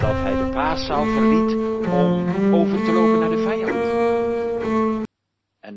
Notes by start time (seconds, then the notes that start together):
0.00 C4
0.94 A3
1.85 F3
2.31 G3
2.75 A3
3.70 A#3
4.63 A3